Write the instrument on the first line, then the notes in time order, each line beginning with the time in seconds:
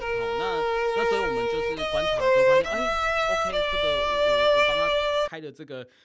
violin
0.00 A#4
1.77 D#5
2.19 C5
2.64 E5
3.52 D5